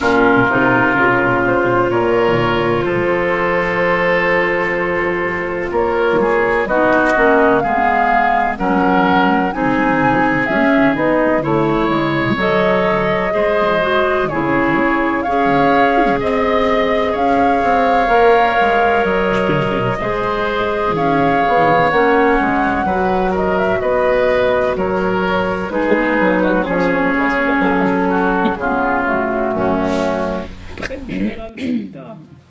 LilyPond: <<
  \new Staff \with { instrumentName = "flute" } { \time 4/4 \tempo 4 = 63 ais'4. c''8 cis''4 c''4~ | c''2 cis''4 dis''4 | f''4 fis''4 gis''4 e''8 dis''8 | cis''4 dis''2 cis''4 |
f''4 dis''4 f''2 | dis''2 f''4 fis''4~ | fis''8 dis''16 e''16 dis''4 cis''4 b'4 | cis''4 a'4 gis'8 fis'4. | }
  \new Staff \with { instrumentName = "oboe" } { \time 4/4 f'2 ais'4 a'4~ | a'2 ais'8 gis'8 fis'4 | gis'4 ais'4 gis'2 | cis''2 c''4 gis'4 |
cis''4 dis''4 cis''2~ | cis''4 c''4 cis''2 | b'8 ais'8 b'4 ais'4 gis'8. fis'16 | gis'4. fis'8 f'4 cis'4 | }
  \new Staff \with { instrumentName = "clarinet" } { \time 4/4 cis'8 dis'8 f'2.~ | f'2. dis'8 cis'8 | b4 cis'4 dis'4 cis'8 dis'8 | e'4 a'4 gis'8 fis'8 e'4 |
gis'2. ais'4~ | ais'4 gis'2 cis'4 | fis'2. dis'4 | cis'2 b8 a4. | }
  \new Staff \with { instrumentName = "bassoon" } { \time 4/4 ais,8 c8 cis4 ais,4 f4~ | f2 ais4 b8 ais8 | gis4 fis4 c'4 cis'8 b8 | a8 gis8 fis4 gis4 cis4 |
cis'4 c'4 cis'8 c'8 ais8 gis8 | fis4 gis4 cis'8 b8 ais8 gis8 | fis4 b4 fis4 gis8 fis8 | f8 cis8 fis4 cis4 fis,4 | }
>>